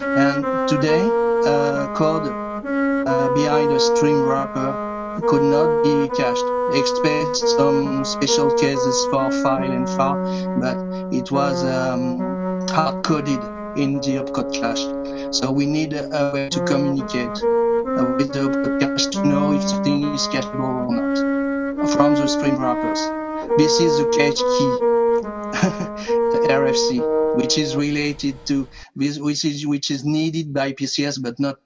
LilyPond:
\new Staff \with { instrumentName = "bassoon" } { \time 4/4 \tempo 4 = 69 cis'8 c'8 ais4 gis4 cis'8 b8 | ais4 gis4 ais4 b4~ | b8 ais8 gis8 ais8 b8 cis'8 fis4~ | fis4 f4 fis4 gis4 |
cis2. f8 gis8 | ais8 c'8 cis'4 g4 gis4 | cis'4 d'4 dis'4 ais4 | b8 ais8 gis4 ais4 dis4 | }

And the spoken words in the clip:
And today, uh, code behind a stream wrapper could not be cached, except some special cases for file and PHAR, but it was um, hard coded in the opcode cache. So we need a way to communicate with the opcode cache to know if something is cacheable or not from the stream wrappers. This is the cache key, the RFC, which is related to this, which is which is needed by PCS but not